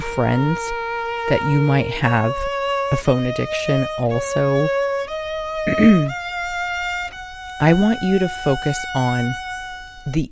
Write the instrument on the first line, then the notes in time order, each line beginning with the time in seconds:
violin
0.00 A#4
2.02 C#5
3.04 D#5
4.10 C#5
5.07 D#5
6.08 F5
7.11 F#5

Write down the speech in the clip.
friends that you might have a phone addiction also, I want you to focus on the